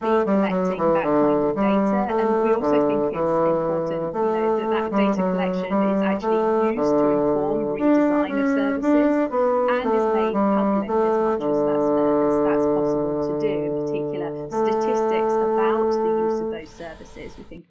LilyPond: \new Staff \with { instrumentName = "bassoon" } { \time 4/4 \tempo 4 = 116 a8 g8 fis8 e8 d4 g4 | a4 d4 e2 | a4. g8 fis4 g4 | a4 d2 d'4 |
cis'4 d'4 b4 a4 | g4 a4 d2~ | d1 | a1 | }